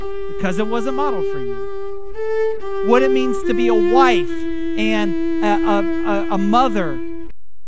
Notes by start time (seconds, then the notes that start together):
0.00 G4
2.14 A4
2.60 G4
3.43 F4
4.27 E4